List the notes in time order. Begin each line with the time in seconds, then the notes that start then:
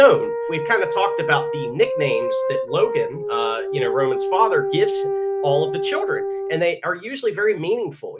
0.00 A#4
1.79 C5
2.67 A#4
3.12 G#4
3.55 G4